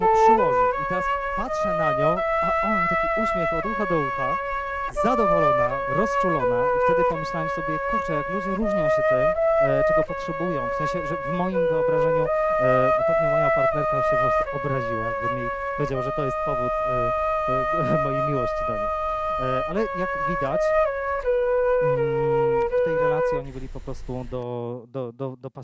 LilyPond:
\new Staff \with { instrumentName = "flute" } { \time 4/4 \tempo 4 = 82 a'8 b'8 cis''4 dis''4 e''4~ | e''4 cis''4.~ cis''16 d''4 cis''16~ | cis''8. b'4 cis''2 dis''16~ | dis''8. e''8 dis''8 cis''2 b'16~ |
b'8. dis''4 e''4 dis''4 cis''16~ | cis''4.~ cis''16 dis''2~ dis''16~ | dis''2. cis''4 | dis''8 cis''8 b'4 ais'4 b'4 | }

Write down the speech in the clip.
mu przyłoży. I teraz patrzę na nią, a ona taki uśmiech od ucha do ucha, zadowolona, rozczulona i wtedy pomyślałem sobie, kurczę, jak ludzie różnią się tym, e, czego potrzebują. W sensie, że w moim wyobrażeniu e, no pewnie moja partnerka się po prostu obraziła, jakbym jej powiedział, że to jest powód e, e mojej miłości do niej. E, ale jak widać, w tej relacji oni byli po prostu do, do, do,